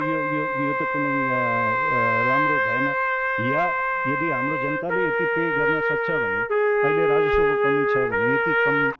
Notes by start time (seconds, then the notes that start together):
0.00 C5
4.89 A#4
6.49 G#4
8.11 A#4